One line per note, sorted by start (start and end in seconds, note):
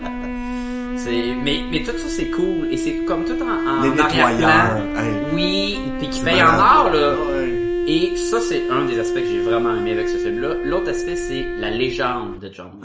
0.00 1.90 B3
1.91 4.75 E4
4.75 5.70 D4
5.71 6.67 C4
6.69 12.39 F4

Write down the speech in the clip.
c'est... Mais, mais tout ça, c'est cool. Et c'est comme tout en, en Les arrière-plan. Oui, puis qui paye en or, là. Et ça, c'est un des aspects que j'ai vraiment aimé avec ce film-là. L'autre aspect, c'est la légende de John Wick.